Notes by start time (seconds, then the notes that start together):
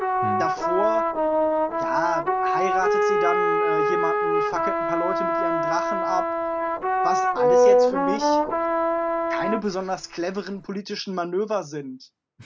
0.00 F#4
0.60 E4
1.14 D#4
1.70 E4
2.25 F#4
2.82 G#4
4.55 E4
6.82 F#4
7.35 B3
7.91 C#4
8.19 D4
8.50 E4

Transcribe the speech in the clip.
Hm. Davor, ja, heiratet sie dann äh, jemanden, fackelt ein paar Leute mit ihren Drachen ab, was alles jetzt für mich keine besonders cleveren politischen Manöver sind.